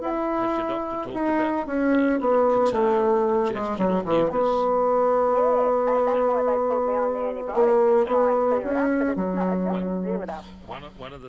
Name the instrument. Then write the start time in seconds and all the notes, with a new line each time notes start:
bassoon
0.00 E4
1.13 D#4
1.66 C#4
2.20 B3
2.71 A3
3.54 G#3
3.77 F#3
4.04 E3
4.30 B3
7.54 A#3
8.06 B3
8.64 C#4
9.16 F#3